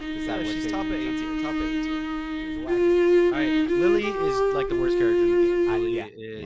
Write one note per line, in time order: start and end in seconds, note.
0.00 2.67 D#4
2.67 3.33 F4
3.33 3.66 D#4
3.68 4.01 F4
4.02 4.68 G4
4.69 6.01 F4